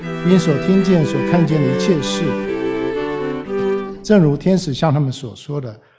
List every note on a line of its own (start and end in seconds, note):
0.00 0.74 E3
0.00 0.99 B3
0.00 1.47 G4
0.00 0.98 E5
0.76 1.00 F#3
0.98 1.49 G3
0.98 1.48 E4
0.98 1.47 B4
1.47 1.96 F#3
1.47 2.47 D4
1.47 1.96 A4
1.47 1.97 C5
1.96 2.45 G3
1.96 2.95 G4
1.96 2.46 B4
2.46 2.95 C3
2.46 2.94 E4
2.46 3.45 A4
2.94 3.44 D3
2.94 3.17 D4
2.94 3.44 F#4
3.17 3.42 C4
3.44 3.93 G3
3.44 3.93 B3
3.44 3.95 G4
3.44 3.96 G4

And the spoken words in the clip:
因所听见、所看见的一切事，正如天使向他们所说的，